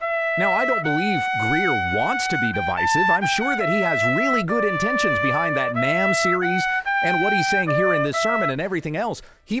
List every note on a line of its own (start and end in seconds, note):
0.00 0.84 E5
0.84 2.53 F#5
2.53 2.74 G5
2.76 3.19 A5
3.21 3.41 G5
3.41 3.60 F#5
3.60 4.45 E5
4.48 5.74 D5
5.74 6.39 E5
6.41 6.84 F#5
6.85 7.66 G5
7.66 8.09 D5
8.13 8.55 E5